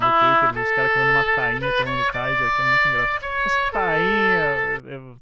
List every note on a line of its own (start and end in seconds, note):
0.00 0.52 E4
0.54 1.61 A4
1.61 1.85 B4
1.85 2.12 C#5
2.13 3.20 D5
3.21 3.72 C#5
3.72 4.79 A4